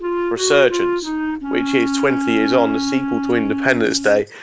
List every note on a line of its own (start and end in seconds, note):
0.00 0.35 F4
0.35 0.68 F#4
0.68 1.01 F4
1.01 1.36 D#4
1.40 4.23 C#4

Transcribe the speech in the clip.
Resurgence, which is 20 years on, the sequel to Independence Day,